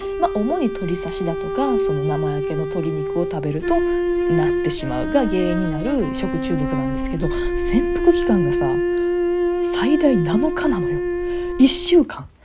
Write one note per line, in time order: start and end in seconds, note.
0.00 3.58 G4
3.61 4.78 F4
4.78 5.98 D#4
5.99 7.19 C4
7.20 12.00 F4